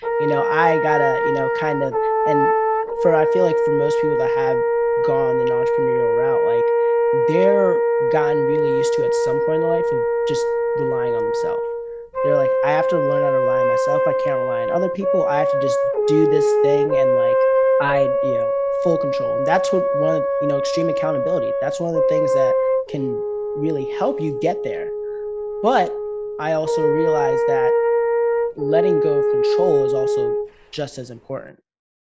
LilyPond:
\new Staff \with { instrumentName = "horn" } { \time 4/4 \tempo 4 = 63 ais'2 a'4 ais'4~ | ais'1~ | ais'1~ | ais'8. c''2. cis''16~ |
cis''8. gis'4 c''4 cis''4~ cis''16~ | cis''2. c''4 | gis'1 | ais'2 gis'2 | }